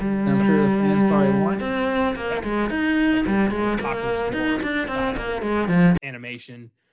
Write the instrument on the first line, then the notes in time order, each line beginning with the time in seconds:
cello
0.00 G3
1.60 C4
2.15 A#3
2.43 G#3
2.70 D#4
3.26 G3
3.50 G#3
3.80 A#3
4.32 D#4
4.62 D4
4.87 C4
5.16 A#3
5.41 G#3
5.68 F3